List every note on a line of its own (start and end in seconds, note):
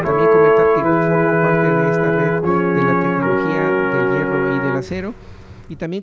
0.00 0.81 A3
0.00 2.43 E4
0.00 0.80 A4
0.00 0.84 C#5
0.81 2.41 E3
0.81 3.24 G#4
0.81 2.44 B4
2.42 3.22 F3
2.42 4.84 C#4
2.42 3.21 C#5
3.21 4.83 F#3
3.21 4.84 F#4
3.21 4.81 A#4